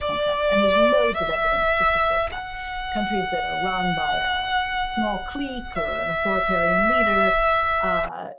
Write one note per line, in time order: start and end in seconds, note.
0.01 1.14 D5
1.14 2.29 E5
2.31 5.75 F#5
5.75 8.06 E5